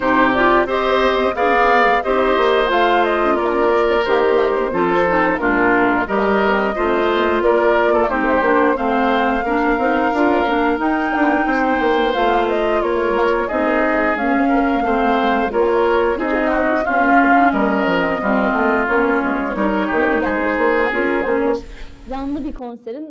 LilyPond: <<
  \new Staff \with { instrumentName = "flute" } { \time 4/4 \tempo 4 = 89 c''8 d''8 dis''4 f''4 dis''4 | f''8 dis''8 d''4 c''2 | ais'4 dis''2 d''4 | c''4 f''2. |
g''2 f''8 dis''8 cis''4 | dis''4 f''2 cis''4 | dis''4 f''4 dis''2 | cis''2 c''4 ais'8 c''16 cis''16 | }
  \new Staff \with { instrumentName = "oboe" } { \time 4/4 g'4 c''4 d''4 c''4~ | c''4 ais'2 a'4 | f'4 ais'4 c''4 ais'8. a'16 | g'4 c''4 ais'2~ |
ais'4 c''2 ais'4 | gis'4. ais'8 c''4 ais'4 | gis'8 fis'8 f'4 ais'4 f'4~ | f'4 ais'8 g'8 gis'2 | }
  \new Staff \with { instrumentName = "clarinet" } { \time 4/4 dis'8 f'8 g'4 gis'4 g'4 | f'2 g'4 f'8 dis'8 | d'4 g'4 f'2 | dis'8 d'8 c'4 d'8 dis'8 f'8 d'8 |
dis'2 f'2 | dis'4 cis'4 c'4 f'4 | dis'4 cis'2 c'4 | cis'4 dis'2 f'8 cis'8 | }
  \new Staff \with { instrumentName = "bassoon" } { \time 4/4 c4 c'4 b4 c'8 ais8 | a4 ais4 dis4 f4 | ais,4 g4 a4 ais4 | c'8 ais8 a4 ais8 c'8 d'8 ais8 |
dis'8 d'8 c'8 ais8 a4 ais4 | c'4 cis'4 a4 ais4 | c'4 cis'4 g8 f8 g8 a8 | ais8 gis8 g8 dis8 gis8 ais8 cis'8 ais8 | }
>>